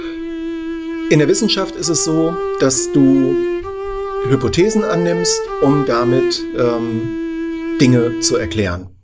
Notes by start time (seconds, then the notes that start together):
0.00 E4
1.83 G4
2.74 F4
3.63 G4
4.60 A4
5.47 G4
5.88 F4
6.36 E4